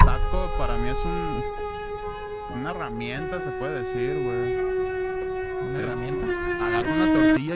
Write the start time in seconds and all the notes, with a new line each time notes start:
0.00 G#4
3.13 F#4
6.28 F4
6.84 D#4